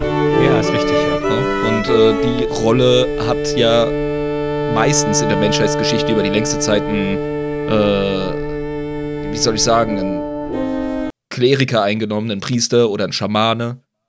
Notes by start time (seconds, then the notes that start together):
0.00 D3 D4 F#4 A4
0.31 E3 G4
0.59 F#3 A4 D5
1.21 G3 B4 E5
1.84 A3 C#4 A4
2.45 D3 D4 F#5
9.87 D4
10.52 C4 D#4